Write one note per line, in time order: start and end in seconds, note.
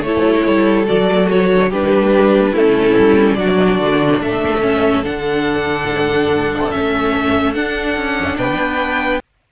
0.00 0.42 A3
0.00 0.85 E4
0.00 1.69 A4
0.00 0.86 C#5
0.47 0.88 G3
0.85 1.72 F#3
0.85 1.69 F#4
0.85 1.29 D5
1.30 1.71 C#5
1.69 2.52 G3
1.69 2.55 D4
1.69 2.52 G4
1.69 2.55 B4
2.52 2.94 A3
2.52 3.38 C#4
2.52 3.35 E4
2.52 3.34 A4
2.97 3.37 G3
3.34 3.78 F#3
3.34 4.61 D4
3.34 4.21 F#4
3.34 4.18 D5
3.78 4.20 D3
4.21 5.04 A3
4.21 8.37 A4
4.21 5.04 E5
4.61 5.02 C#4
5.03 6.71 D3
5.03 6.70 D4
5.03 6.70 F#5
6.70 7.55 A3
6.70 7.54 C#4
6.70 7.53 E5
7.53 9.20 D4
7.53 7.95 D4
7.53 8.37 F#5
7.95 8.37 C#4
8.37 9.20 B3
8.37 9.20 B4
8.37 9.20 G5